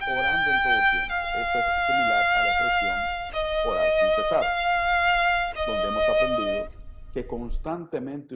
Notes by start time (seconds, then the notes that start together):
0.00 G5
1.09 F5
3.33 D#5
4.41 F5
5.55 D#5